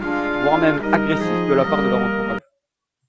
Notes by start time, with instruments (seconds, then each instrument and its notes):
0.00 double bass G#3, saxophone D4, trumpet F4, oboe F5
0.80 double bass G3, saxophone D#4, trumpet A#4, oboe D#5
1.20 double bass F3, trumpet G#4
1.61 double bass G3, saxophone A#3, trumpet A#4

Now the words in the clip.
voire même agressif de la part de leur entourage.